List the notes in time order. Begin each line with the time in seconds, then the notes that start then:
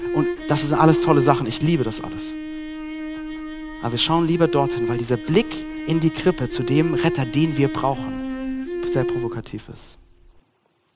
0.00 F4
0.38 D#4
0.69 F4
1.45 D#4
4.33 F4
5.10 D#4
6.50 F4
7.19 D#4
7.94 C4
8.65 F4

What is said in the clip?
Und das sind alles tolle Sachen. Ich liebe das alles. Aber wir schauen lieber dorthin, weil dieser Blick in die Krippe zu dem Retter, den wir brauchen, sehr provokativ ist.